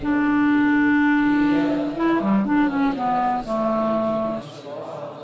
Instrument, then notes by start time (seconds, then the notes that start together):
clarinet
0.02 D4
1.96 E4
2.20 G3
2.45 D4
2.68 C#4
2.95 B3
3.44 A3